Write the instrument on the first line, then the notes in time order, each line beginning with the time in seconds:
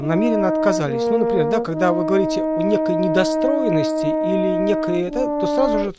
horn
0.00 D#4
0.84 A#3
1.66 D#4
5.05 D4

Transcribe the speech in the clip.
намеренно отказались. Ну, например, да, когда вы говорите о некой недостроенности или некой, это, то сразу же